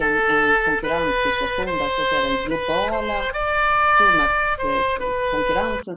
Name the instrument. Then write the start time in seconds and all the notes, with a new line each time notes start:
oboe
0.00 A4
0.82 B4
1.66 C5
2.49 B4
2.91 C5
3.33 D5
4.58 C5
4.99 B4